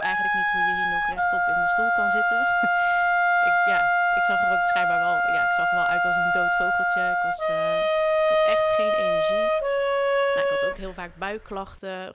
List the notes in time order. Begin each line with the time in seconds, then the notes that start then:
0.00 G#5
1.16 F5
7.37 D#5
9.61 C#5